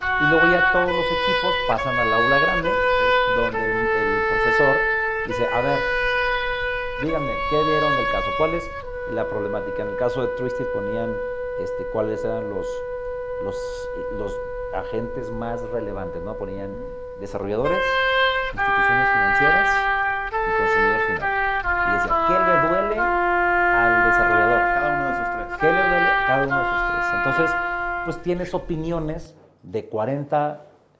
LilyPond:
\new Staff \with { instrumentName = "oboe" } { \time 4/4 \tempo 4 = 68 fis'4 b'4 cis''4 b'4 | a'2 b'2 | cis''2 b'2~ | b'1~ |
b'1 | c''4 g'2 a'4 | g'8 f'8 e'4 f'2~ | f'4 g'4 f'2 | }